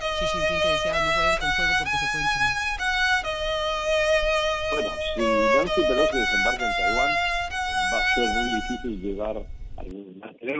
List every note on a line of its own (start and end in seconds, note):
0.00 0.92 D#5
0.92 1.38 E5
1.41 1.85 F#5
1.85 2.77 G#5
2.78 3.23 F#5
3.23 5.19 D#5
5.19 5.65 C#5
5.66 6.12 D#5
6.12 6.58 F#5
6.58 7.49 F5
7.49 8.88 F#5